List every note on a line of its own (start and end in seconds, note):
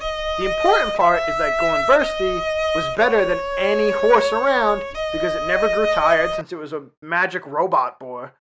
0.00 0.98 D#5
1.00 1.99 E5
1.99 2.97 D#5
2.97 4.94 C#5
4.94 6.41 D#5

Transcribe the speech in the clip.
The important part is that Gullinbursti was better than any horse around because it never grew tired since it was a magic robot boar